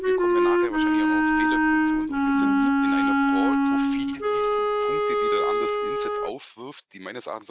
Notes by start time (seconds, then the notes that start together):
0.00 F#4
0.17 F4
0.69 D#4
2.08 C#4
4.20 G#4